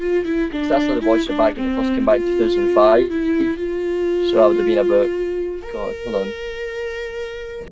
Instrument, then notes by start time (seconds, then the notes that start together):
viola
0.00 F4
0.25 E4
0.52 D4
1.01 E4
1.28 D4
1.56 C4
2.08 F4
3.10 E4
3.57 F4
5.62 A#4